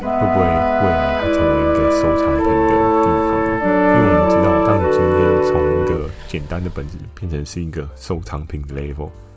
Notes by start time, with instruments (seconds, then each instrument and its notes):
0.00 bassoon G#3, clarinet B3, oboe B4, flute E5
1.21 clarinet E4, flute D5
2.38 bassoon A3, oboe A4, flute C#5
3.59 bassoon F#3, clarinet D4, flute D5
4.21 clarinet E4
4.79 bassoon D3, clarinet F#4, flute B4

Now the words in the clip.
会不会未来它成为一个收藏品的地方哦？因为我们知道，当你今天从一个简单的本子变成是一个收藏品的 level，